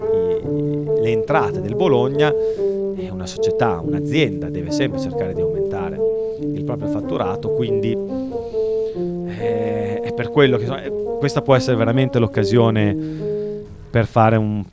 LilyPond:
\new Staff \with { instrumentName = "tuba" } { \time 4/4 \tempo 4 = 141 a4 d4 a4 gis8 fis8 | gis4 a4 g4 fis4 | a4 d2 d'8 c'8 | ais8 a8 g4 a4 d4 |
d'8 c'8 ais8 a8 g4 c'8 ais8 | a4 f4 ais2~ | ais8 gis8 fis8 gis8 ais4 c'4 | cis'4 g4 dis4 gis4 | }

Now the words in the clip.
i, le entrate del Bologna. Una società, un'azienda deve sempre cercare di aumentare il proprio fatturato, quindi eh, è per quello che eh, questa può essere veramente l'occasione per fare un,